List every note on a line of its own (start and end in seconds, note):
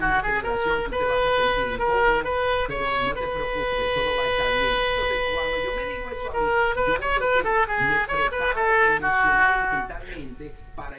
0.00 0.22 F#4
0.22 0.43 G#4
0.43 0.88 A#4
0.91 1.78 B4
1.78 2.24 A#4
2.24 2.69 B4
2.69 3.15 C#5
3.15 6.31 B4
6.33 6.75 A#4
6.75 6.98 B4
7.01 7.20 C#5
7.20 7.43 B4
7.44 7.66 A4
7.67 8.08 G#4
8.08 8.30 C#5
8.31 8.54 B4
8.55 9.00 A4
9.01 9.91 F#4